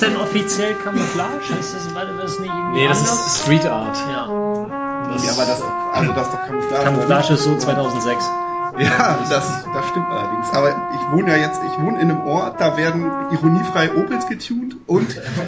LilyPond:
\new Staff \with { instrumentName = "trombone" } { \time 4/4 \tempo 4 = 134 g'1~ | g'4. f'2 dis'8~ | dis'8 cis'4 gis4 cis'4. | dis'8 f'4 fis'4 gis'4. |
dis'8 gis'8 fis'8 f'2 fis'8~ | fis'4. f'2~ f'8~ | f'4 fis'2. | e'4 cis'4 fis'4 g'8 fis'8 | }